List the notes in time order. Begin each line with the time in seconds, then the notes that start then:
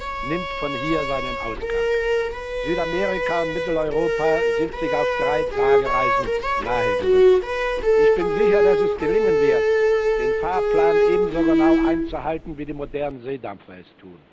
0.00 C#5
1.61 A#4
2.32 B4
3.91 A#4
4.72 B4
5.51 G#4
5.85 C#5
6.26 A#4
6.42 C#5
6.65 B4
7.02 F#4
7.42 B4
7.82 A4
8.19 G#4
8.99 A4
10.52 G#4
11.32 E4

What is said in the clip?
nimmt von hier seinen Ausgang. Südamerika und Mitteleuropa sind sich auf drei Tagereisen nahegerückt. Ich bin sicher, dass es gelingen wird, den Fahrplan ebenso genau einzuhalten, wie die modernen Seedampfer es tun.